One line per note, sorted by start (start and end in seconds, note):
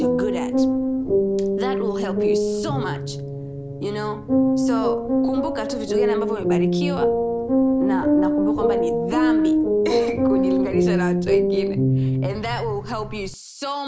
0.00 0.52 B3
0.52 1.05 C4
1.08 2.14 G3
2.14 2.68 G#3
2.68 4.28 C#3
4.28 4.81 C4
4.81 5.08 A#3
5.08 5.34 C4
5.34 5.87 C#4
5.87 6.41 G#3
6.43 6.97 F3
6.98 7.48 A#3
7.48 8.02 C4
8.02 8.55 D4
8.58 9.11 A#3
9.11 9.64 D#4
9.64 9.89 G#3
9.89 10.16 A#3
10.16 10.70 C4
10.72 11.25 F3
11.26 11.75 G3
11.75 12.28 C3